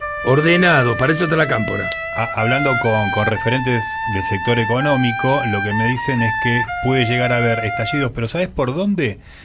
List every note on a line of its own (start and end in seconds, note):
0.00 1.41 D5
1.41 2.37 E5
2.38 2.83 F5
2.83 3.31 G5
3.34 4.77 A5
4.78 5.70 G5
5.70 5.94 A5
5.95 6.18 A#5
6.18 6.66 A5
6.67 8.10 F5